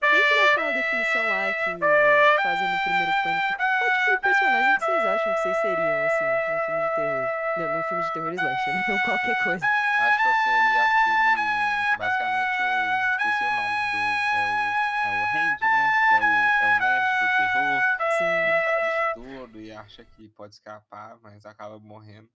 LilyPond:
\new Staff \with { instrumentName = "trumpet" } { \time 4/4 \tempo 4 = 100 d''4 e''2 d''4 | g''2 fis''4 g''4 | e''1~ | e''2 fis''2 |
gis''4 a''2 gis''4 | fis''2 gis''2~ | gis''2 a''4 gis''4 | fis''2 e''2 | }